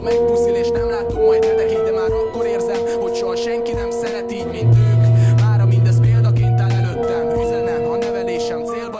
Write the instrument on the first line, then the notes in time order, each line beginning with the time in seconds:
tuba
0.02 A#3
1.15 A3
2.33 A#3
4.60 A#2
6.93 A#3